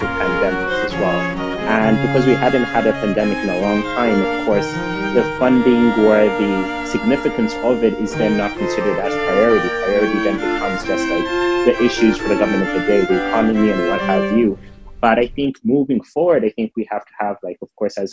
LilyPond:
<<
  \new Staff \with { instrumentName = "violin" } { \time 4/4 \tempo 4 = 133 ais'4. c''8 cis''4 dis''4 | f''2~ f''8 dis''8 gis''4 | g''8 f''4. g''2 | f''1~ |
f''2 g''4 c''4 | f''4 g''2 f''4 | g''4 a''4 g''4 a''8 g''8 | f''2 e''4 d''4 | }
  \new Staff \with { instrumentName = "oboe" } { \time 4/4 f'4 fis'4 gis'4 ais'8 gis'8~ | gis'1 | c''4 ais'2.~ | ais'1~ |
ais'2. a'4 | d''2 cis''4 a'8 f'8 | c''2~ c''8 ais'8 a'4~ | a'4 g'4 c''2 | }
  \new Staff \with { instrumentName = "viola" } { \time 4/4 cis'4. dis'8 cis'4. c'8 | cis'2. dis'4~ | dis'4 d'4 dis'2 | d'1~ |
d'2 dis'4 f'8 g'8 | a'4 ais'4 e'4 f'8 ais'8 | e'4 f'4 g'8 f'8 e'4 | d'8 f'8 d'4 e'8 f'8 g'4 | }
  \new Staff \with { instrumentName = "double bass" } { \time 4/4 ais8 gis8 fis4 f4 fis8 gis8 | cis2 cis'4 c'4 | gis4 ais4 dis8 f8 g8 dis8 | ais1~ |
ais2 dis4 dis'4 | d'8 c'8 ais4 a4 d'4 | c'4 f'4 e'8 d'8 cis'4 | d'4 b4 c'4 g4 | }
>>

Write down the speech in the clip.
of pandemics as well. And because we hadn't had a pandemic in a long time, of course, the funding or the significance of it is then not considered as priority. Priority then becomes just like the issues for the government of the day, the economy, and what have you. But I think moving forward, I think we have to have, like, of course, as